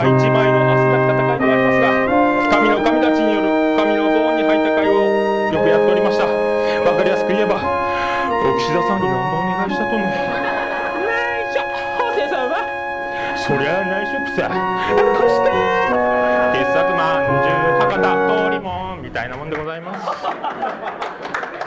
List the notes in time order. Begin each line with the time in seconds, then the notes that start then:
0.00 C3 D#4 G4 C5
1.37 C4 G4 C5 D#5
2.07 D4 F4 F5
2.44 A#4
2.76 D#4 G5
4.83 G3 A#5
5.53 G#3 C5 G#5
7.60 C#4 F4 C#5
8.27 A#3 A#5
8.99 F#3 F#4
9.66 C#4 F4 G#5
14.48 F#3 F#4 A#5
14.86 G#3 B4
15.16 A#3
15.24 C#5
15.52 F#3 A#4
15.87 B3 D#5 G#5
16.55 C#4 C#5
17.26 C#3 F4
17.61 B4
17.93 F#3 C#4 A#4 F#5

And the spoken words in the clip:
一枚の明日なき戦いではありますが神の神たちによる神のゾーンに入った会話をよくやっておりました。わかりやすく言えば奥田さんにナンバーお願いしたとね。内緒法政さんは？そりゃ内職さ。こして！傑作まんじゅう博多通りもんみたいなもんでございます。